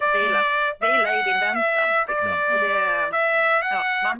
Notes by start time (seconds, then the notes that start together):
0.00 D5
0.81 E5
1.05 F#5
1.54 E5
2.07 D5
3.12 E5
3.61 F#5